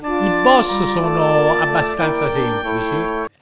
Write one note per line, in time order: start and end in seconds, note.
0.00 0.65 D4
0.00 1.95 F4
0.00 2.64 D5
0.00 0.67 A5
0.67 1.00 G3
0.67 1.00 A#5
1.00 1.33 A3
1.00 1.97 A5
1.34 1.64 A#3
1.64 1.97 A3
1.95 2.62 A#3
1.95 2.28 E4
1.95 3.27 G5
2.30 2.61 D4
2.61 3.27 A3
2.61 3.27 E4
2.61 3.27 C#5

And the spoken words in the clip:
i boss sono abbastanza semplici